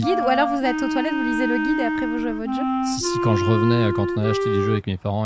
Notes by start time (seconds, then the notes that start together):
0.00 A#3
0.61 D#4
2.42 C4
3.00 F4
4.20 G4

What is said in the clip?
guide ou alors vous êtes aux toilettes vous lisez le guide et après vous jouez à votre jeu. Si, si, quand je revenais, euh, quand on allait acheter des jeux avec mes parents,